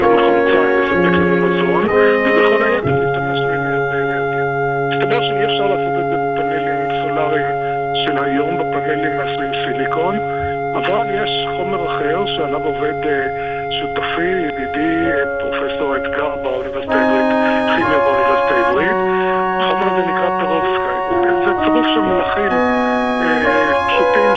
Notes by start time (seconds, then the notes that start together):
0.00 A#3 C#4 F4 C#5
0.45 F#4
0.91 F3 G#4
1.87 G#3 C4 D#5
2.82 C#3 C#4 F5
15.02 C#4
16.87 C4 D#4 G#5
17.80 C#4 F4 C#5
18.75 F#3 F#4 A#5
20.61 F#4
21.10 F4
21.56 D#4 D#5
22.05 C#4
22.49 B3 G#5
23.43 C#4 F4 C#5
23.92 B4